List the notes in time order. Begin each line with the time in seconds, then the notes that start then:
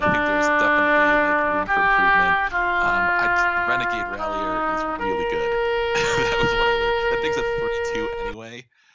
0.00 D4
1.67 G4
2.50 F4
4.17 D#4
4.98 A#4